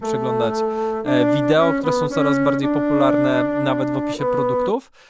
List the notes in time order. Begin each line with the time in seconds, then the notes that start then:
0.01 A3
1.04 D4
1.56 C#4
1.82 B3
2.09 C#4
2.61 D4
4.18 B3